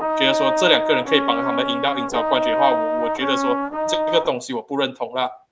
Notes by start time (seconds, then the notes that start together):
0.00 D#4
1.05 C#4
2.13 D#4
3.19 C#4
3.72 D#4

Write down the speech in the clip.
觉得说这两个人可以帮他们赢到英超冠军的话，我我觉得说这个东西我不认同啦。